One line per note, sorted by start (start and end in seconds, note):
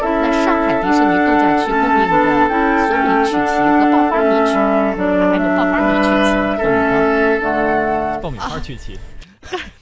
0.00 0.83 C#4
0.00 0.81 E4
0.00 5.75 A4
0.00 0.83 E5
0.81 1.63 D4
0.81 1.66 D4
0.81 1.64 F#5
1.64 2.07 A3
1.64 2.07 C#4
1.64 2.46 A5
2.08 2.48 B3
2.08 2.49 D4
2.48 2.87 C#4
2.48 2.88 E4
2.48 3.30 G5
2.87 3.29 A3
2.87 3.29 C#4
3.30 4.12 D4
3.30 4.12 F#5
4.12 4.52 A3
4.12 4.95 C#4
4.12 4.94 E5
4.52 4.93 G3
4.96 5.76 F#3
4.96 6.60 D4
4.96 5.37 D5
5.37 7.41 E5
5.76 6.59 G3
5.76 6.57 B4
6.57 7.39 A3
6.57 7.41 C#4
6.57 8.21 A4
7.39 8.21 D3
7.39 8.23 A3
7.39 8.23 F#5